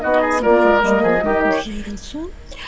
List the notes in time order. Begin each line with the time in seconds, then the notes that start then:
0.00 B3 D#4 F#4 D#5
0.21 G#4
0.41 A#3 F4 A#4 D5
0.63 G#3
0.81 G3 A#3 D#5
1.02 F3 G#4
1.23 D#3 D#4 G4
1.46 C#5